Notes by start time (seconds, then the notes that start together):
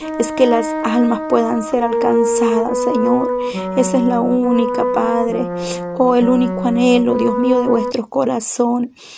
0.00 D#4
1.78 A#3
2.64 B3
3.52 F#3
4.40 B3
5.27 F3
6.20 F#3
7.05 B3